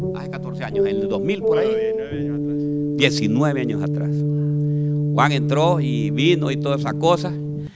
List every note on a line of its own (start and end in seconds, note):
0.00 0.70 F#3
0.72 1.40 G3
1.40 2.10 A3
2.11 7.67 D3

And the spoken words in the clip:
Hace 14 años, en el 2000 por ahí. 19 años atrás. 19 años atrás. Juan entró y vino y todas esas cosas